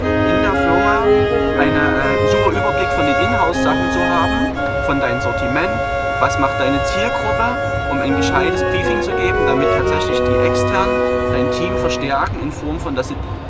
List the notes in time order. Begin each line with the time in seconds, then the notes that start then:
0.00 C4 D#4 G#4 D#5
0.50 C#4 F5
0.99 G#3 C4 D#5
1.29 A#3 C#4
1.52 C4 D#4
1.99 G#3 G#4 C5
2.51 C#4 C#5 F5
3.51 C4 D#5 G#5
4.55 C#4 C#5 F5
8.07 A#3 C#4 F#5
8.32 F#3 F#4
8.53 C#4 G#5
8.82 B3 F4
9.08 A#3 F#4 F#5
9.31 G#3 B4
9.55 A#3 C#5 E5
9.82 F#3 A#4 D#5
10.07 B3 B4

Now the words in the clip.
in der Firma, einen äh, super Überblick von den Inhouse-Sachen zu haben, von deinem Sortiment, was macht deine Zielgruppe, um ein gescheites Briefing zu geben, damit tatsächlich die extern dein Team verstärken in Form von, dass sie